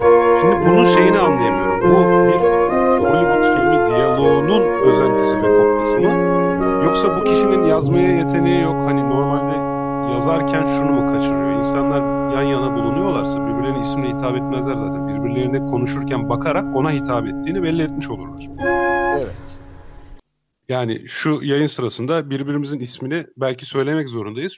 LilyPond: <<
  \new Staff \with { instrumentName = "flute" } { \time 4/4 \tempo 4 = 100 cis''4 c''4 ais'4 c''4 | cis''8 dis''8 f''4. dis''8 cis''4~ | cis''4 c''4 cis''4 dis''4~ | dis''4 f''2.~ |
f''1~ | f''1~ | f''1~ | f''2. gis''4 | }
  \new Staff \with { instrumentName = "horn" } { \time 4/4 ais'4 a'4 ais'4 a'4 | ais'8 c''8 ais'4 a'4 ais'4~ | ais'4 gis'2 ais'4 | gis'1~ |
gis'1~ | gis'1~ | gis'1~ | gis'1 | }
  \new Staff \with { instrumentName = "saxophone" } { \time 4/4 f'4. dis'8 cis'4 f'4~ | f'1 | dis'2 cis'2 | c'4 cis'2.~ |
cis'1~ | cis'1~ | cis'1~ | cis'2. f'4 | }
  \new Staff \with { instrumentName = "tuba" } { \time 4/4 ais4 f4 fis4 f4 | ais8 c'8 cis'8 dis'8 f'4 ais4 | g4 gis4 f4 fis4 | gis4 cis2.~ |
cis1~ | cis1~ | cis1~ | cis2. cis'4 | }
>>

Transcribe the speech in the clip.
Şimdi bunun şeyini anlayamıyorum. Bu bir Hollywood filmi diyaloğunun özentisi ve kopyası mı? Yoksa bu kişinin yazmaya yeteneği yok. Hani normalde yazarken şunu mu kaçırıyor? İnsanlar yan yana bulunuyorlarsa birbirlerine isimle hitap etmezler zaten. Birbirlerine konuşurken bakarak ona hitap ettiğini belli etmiş olurlar. Evet. Yani şu yayın sırasında birbirimizin ismini belki söylemek zorundayız.